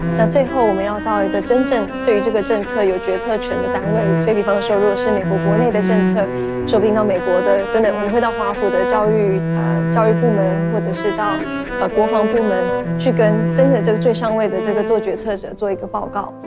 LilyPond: \new Staff \with { instrumentName = "cello" } { \time 4/4 \tempo 4 = 126 e4 e'4 dis'4 cis'4 | c'4 cis'8 b8 ais4 b4 | e4 ais4 b4 e4 | fis4 b,2 b4 |
ais8 gis8 ais4 b4 e4~ | e2. e'8 dis'8 | cis'8 b8 a4 b4 e4~ | e2 a2 | }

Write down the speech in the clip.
那最后我们要到一个真正对于这个政策有决策权的单位。所以，比方说，如果是美国国内的政策，说不定到美国的真的我们会到华府的教育呃教育部门，或者是到呃国防部门去跟真的这个最上位的这个做决策者做一个报告。